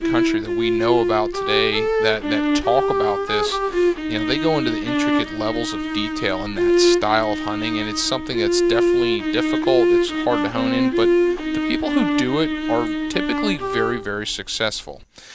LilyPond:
\new Staff \with { instrumentName = "viola" } { \time 4/4 \tempo 4 = 137 e'4 f'2 g'4 | a'4 d'4 g'4. gis'8 | g'8 f'8 dis'2 d'4 | dis'2. f'4 |
dis'2. f'4~ | f'4 dis'4 f'4 dis'8 d'8 | c'4 f'4 dis'4 d'4 | dis'2 d'4 g'4 | }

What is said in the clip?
country that we know about today that, that talk about this, you know, they go into the intricate levels of detail in that style of hunting, and it's something that's definitely difficult. It's hard to hone in, but the people who do it are typically very, very successful